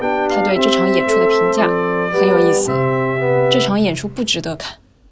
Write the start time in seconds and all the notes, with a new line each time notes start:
0.00 B3 D4 G4 G5
0.29 F5
0.55 C4 E5
1.06 A3 A4
1.56 F3 D5
2.11 G3 B3 G4
2.66 C3 C4 E5
3.19 B3